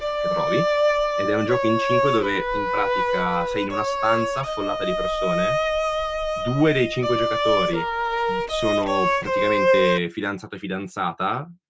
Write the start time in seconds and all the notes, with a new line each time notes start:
0.00 D5
1.47 C#5
2.21 B4
3.70 C#5
4.43 D#5
7.02 D5
7.73 A#4
8.48 D#5
8.86 C#5
9.25 C5